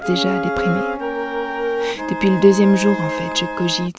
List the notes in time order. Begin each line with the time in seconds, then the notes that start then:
0.00 C#4 G#4 F5
0.52 C4
0.98 A#3 A#4 G5
1.93 G#3 D#4 C5 G#5